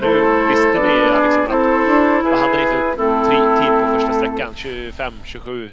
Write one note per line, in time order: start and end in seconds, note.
0.00 0.73 A3
0.00 0.77 E4
0.00 1.12 A4
0.00 0.73 C5
0.73 1.47 B3
0.73 1.47 D4
0.73 1.48 D5
1.12 1.49 G#4
1.47 1.86 C4
1.47 2.95 E4
1.47 2.24 A4
1.47 2.23 C5
1.86 2.22 D4
2.22 2.96 E4
2.22 2.96 G#4
2.22 2.97 B4
2.96 4.45 A3
2.96 4.44 C4
2.96 4.44 E4
2.96 4.46 A4